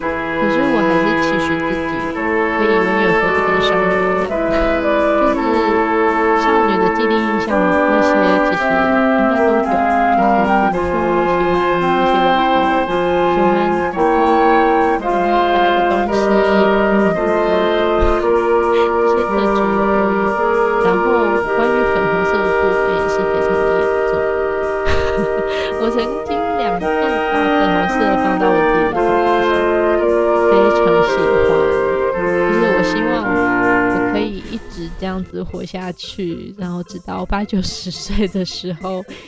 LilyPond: <<
  \new Staff \with { instrumentName = "flute" } { \time 4/4 \tempo 4 = 56 b'2 cis''4 d''4 | e''8 d''8 cis''2 d''4 | e''4 f''8. g''16 gis''4 g''4 | gis''4 g''4 f''4 dis''4~ |
dis''4 d''2. | dis''1~ | dis''8 f''8 g''2 f''8 dis''8 | d''4 c''2 ais'4 | }
  \new Staff \with { instrumentName = "oboe" } { \time 4/4 gis'2 a'2 | b'4 a'2 g'4~ | g'4 gis'8 ais'8 c''2~ | c''4 cis''4 c''4 ais'4 |
c''4 ais'2.~ | ais'1~ | ais'4 dis''4. d''8 c''4 | ais'2 a'4 f'4 | }
  \new Staff \with { instrumentName = "clarinet" } { \time 4/4 e'2. fis'4 | e'2. d'4 | c'2 f'4. e'8 | f'4 e'4 f'4 g'4 |
f'2 g'4 gis'8 f'8 | g'1~ | g'8 gis'8 ais'4 dis'4 f'4~ | f'4 g'4 f'8 dis'8 d'4 | }
  \new Staff \with { instrumentName = "bassoon" } { \time 4/4 e2 a4 gis8 fis8 | gis4 a2 b4 | c'8. ais16 gis8 g8 f4 c'4 | f4 ais4 gis4 g4 |
a4 ais4 g4 ais4 | dis1~ | dis4 dis'8 d'8 c'8 ais8 a4 | ais4 dis4 f4 ais,4 | }
>>